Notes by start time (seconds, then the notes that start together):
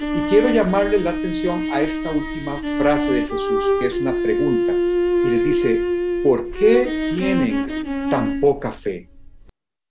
0.00 D4
0.68 D#4
2.63 D4
3.29 G4
3.91 F4
6.54 F#4
6.84 D#4
7.19 C4
7.49 C#4
7.69 D#4
7.84 C#4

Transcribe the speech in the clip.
Y quiero llamarle la atención a esta última frase de Jesús, que es una pregunta. Y les dice, ¿por qué tienen tan poca fe?